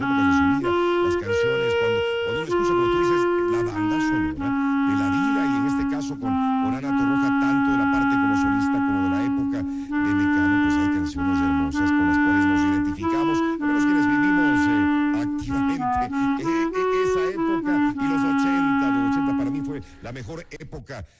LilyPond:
\new Staff \with { instrumentName = "clarinet" } { \time 4/4 \tempo 4 = 97 cis'4 f'4 ais'2 | f'2 dis'4 cis'4~ | cis'2 c'4 cis'4~ | cis'1 |
d'2 cis'4 d'4~ | d'4 e'4 d'2~ | d'4 cis'8 b8 cis'8 e'8 fis'4 | e'8 d'8 cis'2. | }